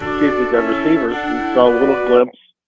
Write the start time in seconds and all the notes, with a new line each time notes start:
0.00 D4 F#4 A4 D5
0.53 C#4 E4 E5
1.09 D4 F#5
1.37 E4
1.64 B3 F#4 B4 D5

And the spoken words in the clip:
to see the, the receivers. We saw a little glimpse